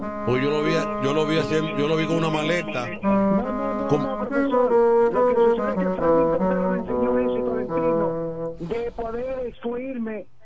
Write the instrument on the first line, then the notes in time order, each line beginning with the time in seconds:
bassoon
0.00 G#3
3.02 G3
3.42 G#3
4.29 C#4
4.49 B3
4.68 A#3
5.12 B3
5.34 A#3
5.56 G#3
5.75 F#3
5.99 E3
6.38 F#3
6.86 B2
7.68 E3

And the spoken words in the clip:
porque yo lo vi, yo lo vi haciendo, yo lo vi con una maleta. No, no, no, ¿Cómo? no, profesor. Lo que sucede es que Franklin Cordero me enseñó eso y Tolentino de poder excluirme,